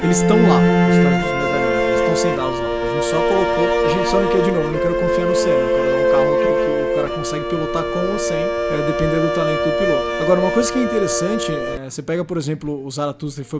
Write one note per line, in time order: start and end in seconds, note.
0.00 1.19 F3
0.00 11.77 F4
0.00 1.18 A4
0.00 2.36 F5
1.20 2.38 A3
1.20 2.38 C5
2.38 4.70 A#3
2.38 4.73 A#4
2.38 4.72 D5
4.70 7.05 A3
4.70 7.06 C5
4.70 7.09 C5
7.06 11.77 A#3
7.06 11.77 A#4
7.06 11.77 D5